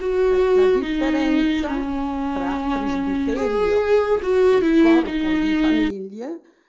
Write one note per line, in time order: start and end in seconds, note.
0.00 0.81 F#4
0.81 1.66 D#4
1.67 3.36 C#4
3.36 4.20 G#4
4.22 4.61 F#4
4.61 5.04 E4
5.06 5.90 D#4